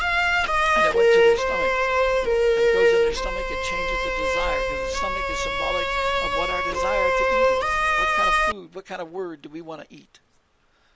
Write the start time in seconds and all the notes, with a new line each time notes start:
0.00 F5
0.47 D#5
0.93 A#4
1.37 C5
2.25 A#4
3.15 C5
4.93 C#5
6.74 C5
7.62 D#5